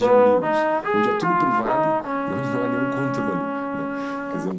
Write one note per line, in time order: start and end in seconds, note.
0.00 0.41 B3
0.41 0.83 D#4
0.84 1.22 G#4
1.22 1.63 F4
1.67 2.04 D#4
2.04 4.50 C#4